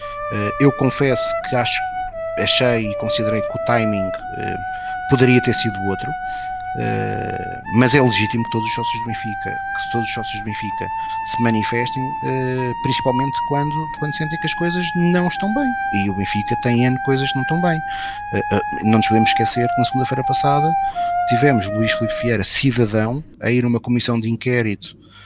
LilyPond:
\new Staff \with { instrumentName = "flute" } { \time 4/4 \tempo 4 = 86 d''4. e''8 fis''4 e''4 | d''4 e''4 fis''2~ | fis''2. a''4 | ais''4 g''2 a''4~ |
a''2 ais''2 | gis''2 g''4 gis''4 | g''2 gis''4 g''4 | f''8 g''16 gis''16 g''4 f''4 dis''4 | }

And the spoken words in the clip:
Uh, eu confesso que acho, achei e considerei que o timing uh, poderia ter sido outro, uh, mas é legítimo que todos os sócios do Benfica, que todos os sócios do Benfica se manifestem, principalmente quando, quando sentem que as coisas não estão bem. E o Benfica tem N coisas que não estão bem. não nos podemos esquecer que na segunda-feira passada tivemos Luís Filipe Vieira, cidadão, a ir a uma comissão de inquérito